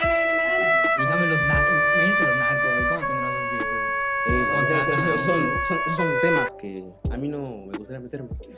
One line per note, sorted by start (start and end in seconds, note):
0.00 0.98 E5
0.98 2.98 D5
3.00 5.98 C#5
5.98 6.48 B4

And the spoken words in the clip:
Y déjame los na- imagínate los narcos, güey, ¿cómo tendrán esos fiestas? Eh, pues, son, son, son temas que a mí no me gustaría meterme